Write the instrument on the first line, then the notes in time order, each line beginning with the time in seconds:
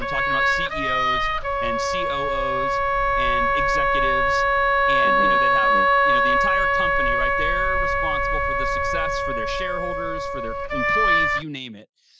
oboe
0.00 C#5
0.69 D#5
1.43 C#5
10.69 D5